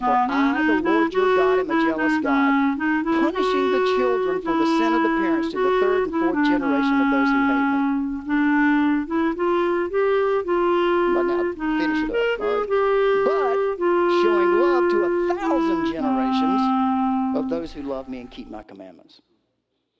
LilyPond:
\new Staff \with { instrumentName = "clarinet" } { \time 4/4 \tempo 4 = 109 b8 cis'8 dis'8 e'8 fis'4 e'8 dis'8 | cis'4 dis'8 e'8 fis'2 | e'2 fis'4 e'8 d'8 | cis'2. d'4~ |
d'8 e'8 f'4 g'4 f'4~ | f'4 dis'4 ais'8 gis'8 g'4~ | g'4 f'2. | e'4 c'2. | }